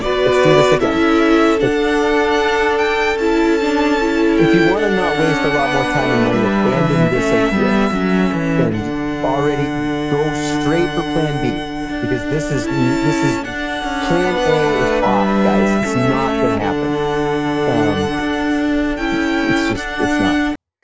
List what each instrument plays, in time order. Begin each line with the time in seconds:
0.00 cello B3, viola F#4, violin B4 D5
0.79 cello C#4, viola E4, violin A4 E5
1.58 viola D4, cello D4, violin F#5
2.78 violin G5
3.16 cello C#4, viola E4, violin A5
3.60 viola D4
4.00 viola E4
4.37 violin G5
4.76 viola D4, cello D4, violin F#5
5.15 cello C#4
5.55 cello B3, violin B4
5.97 cello A3
6.31 cello G3, violin E5
6.74 cello E3
7.12 cello A3, viola C#4, violin A4
7.51 cello G3, viola B3
7.91 cello F#3, viola C#4
8.32 cello E3
8.71 cello D3, viola D4, violin F#5
11.89 cello D4
12.62 cello C#4, viola E4, violin A5
13.44 viola D4, cello D4, violin F#5
13.83 cello C#4
14.23 cello B3, violin B4
14.63 cello A3
15.01 cello G3, violin E5
15.81 cello A3, viola C#4, violin A4
16.60 cello D3, viola D4, violin F#5
18.20 cello D4
18.96 cello C#4, viola E4, violin G5
19.75 viola D4, cello D4, violin F#5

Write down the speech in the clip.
Let's do this again. It, if you want to not waste a lot more time and money, abandon this idea and already go straight for plan B because this is this is plan A is off, guys. It's not going to happen. Um, it's just it's not.